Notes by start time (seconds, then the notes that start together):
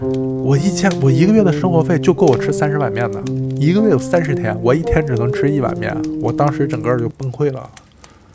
0.00 C3
0.55 F3
1.06 E3
1.37 D3
1.60 C3
2.16 G3
3.22 C3
3.76 C4
4.27 F3
4.83 A#3
5.09 G#3
5.34 G3
5.64 F3
5.89 D#3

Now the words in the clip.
我一千我一个月的生活费就够我吃三十碗面的，一个月有三十天，我一天只能吃一碗面，我当时整个就崩溃了。